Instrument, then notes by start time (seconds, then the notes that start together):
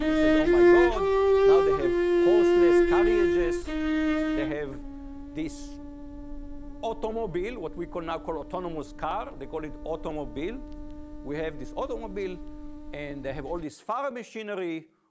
viola
0.00 D#4
0.45 F4
0.92 G4
1.80 F4
3.67 D#4
4.52 D4